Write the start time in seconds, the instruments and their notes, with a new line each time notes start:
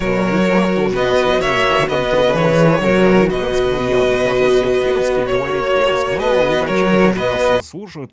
0.00 cello F#3, viola F#4, violin A#4 C#5
0.93 cello B3, violin B4 D#5
1.39 cello A#3, violin C#5 E5
1.87 cello B3, violin B4 D#5
2.33 cello E3, viola G#4, violin C#5
2.79 cello F#3, viola F#4, violin A#4
3.28 cello B2, violin B4 D#5
4.81 cello B3
5.26 cello A#3, violin C#5
6.19 cello B3, violin B4 D#5
6.65 cello F#3, violin A#4 C#5
7.16 cello B3, violin B4 D#5